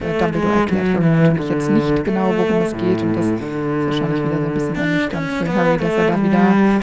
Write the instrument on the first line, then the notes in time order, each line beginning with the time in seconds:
cello
0.01 A3
0.33 G#3
0.70 F#3
1.01 E3
1.37 D3
2.06 A3
2.72 A2
3.40 D3
4.75 D4
5.13 C#4
5.45 B3
5.79 A3
6.12 G3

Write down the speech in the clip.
äh, Dumbledore erklärt Harry natürlich jetzt nicht genau, worum es geht und das ist wahrscheinlich wieder so ein bisschen ernüchternd für Harry, dass er da wieder